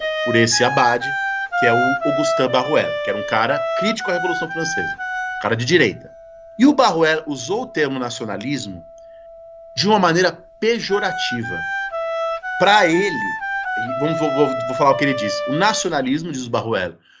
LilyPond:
\new Staff \with { instrumentName = "clarinet" } { \time 4/4 \tempo 4 = 121 dis''4 gis''4 g''4 f''4 | e''4 d''2 e''4 | fis''4 g''4 fis''4 e''4~ | e''1~ |
e''1~ | e''2 fis''4 g''4 | e''4 fis''4 a''4 g''8 fis''8 | e''2 d''2 | }